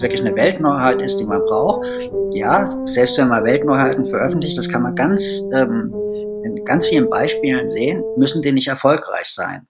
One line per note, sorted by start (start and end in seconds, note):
0.00 0.41 G3
0.41 0.83 F#3
0.84 1.26 G3
1.29 1.69 A3
1.69 2.11 B3
2.11 2.54 G3
2.55 2.95 C4
2.95 3.37 B3
3.37 3.79 A3
3.80 4.22 G3
4.25 5.07 F3
5.07 5.91 G3
5.91 6.75 G#3
6.76 8.45 A3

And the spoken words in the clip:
wirklich eine Weltneuheit ist, die man braucht. Ja, selbst wenn man Weltneuheiten veröffentlicht, das kann man ganz ähm, in ganz vielen Beispielen sehen, müssen die nicht erfolgreich sein.